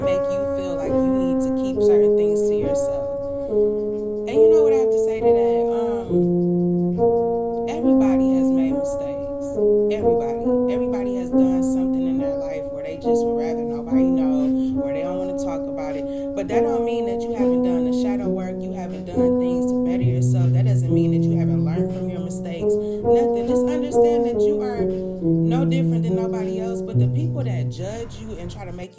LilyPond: \new Staff \with { instrumentName = "tuba" } { \time 4/4 \tempo 4 = 69 cis'4 c'4 gis4 cis'4 | gis4 a4 ais4 f4 | ais4 c'4 cis'4 gis8 ais8 | b4 c'4 cis'4 ais4 |
c'4 cis'2 ais4 | b4 fis4 b4 b,4 | e4 fis4 gis8 ais8 b8 ais8 | gis8 fis8 e4 fis4 b,4 | }